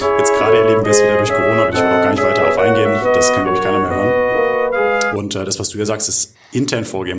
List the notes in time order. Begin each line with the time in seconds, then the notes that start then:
0.00 C#4 E4 G#4 C#5
0.43 A3 C#5
0.83 G#3 G#4 C5 D#5
1.27 C#4 C#5 E5
1.71 C4 A4 D#5 F#5
2.15 C#4 G#4 C#5 E5
2.40 B3
2.57 A#3 F#4 F#5
2.83 E5
3.02 B3 B4 D#5
3.44 F#3 A#4 C#5
3.88 B3 B4 D#5
4.34 A#3
4.71 G#3 G#4 F5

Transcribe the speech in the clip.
Jetzt gerade erleben wir es wieder durch Corona, will ich heute auch gar nicht weiter auf eingehen. Das kann, glaube ich, keiner mehr hören. Und äh, das, was du ja sagst, ist intern vorgeben.